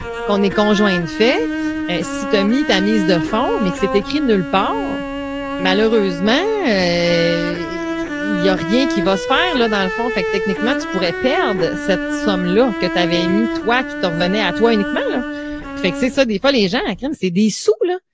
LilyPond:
\new Staff \with { instrumentName = "cello" } { \time 4/4 \tempo 4 = 119 ais4 f'4 dis'2 | cis'4 dis'4. cis'4 c'8 | cis'1~ | cis'2 d'4 e'4 |
d'4 e'4 b'4 a'4~ | a'4 d'8 e'8 fis'4 d'4~ | d'4 e'2 d'4~ | d'2. cis'4 | }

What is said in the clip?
qu'on est conjoint de fait, euh, si tu as mis ta mise de fond, mais que c'est écrit nulle part, malheureusement, euh, il y a rien qui va se faire là dans le fond. Fait que techniquement, tu pourrais perdre cette somme-là que tu avais mis toi, qui te revenait à toi uniquement. Là. Fait que c'est ça, des fois, les gens, c'est des sous, là.